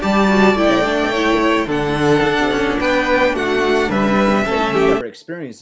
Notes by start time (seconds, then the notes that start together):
0.00 G3 G4 D5 A5
0.29 F#4
0.54 A3 E4 G5
0.84 D4
1.11 E4 C#5
1.67 D3 D4 A4 F#5
2.23 D4
2.50 C#4
2.80 B3 B4 G5
3.33 A3 F#4 F#5
3.89 G3 B4 E5
4.43 A3 C#4 A4
4.73 G4